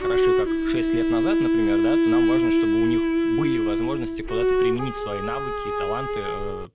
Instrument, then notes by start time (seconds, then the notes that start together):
viola
0.00 F#4
0.45 E4
4.28 F#4
4.78 G#4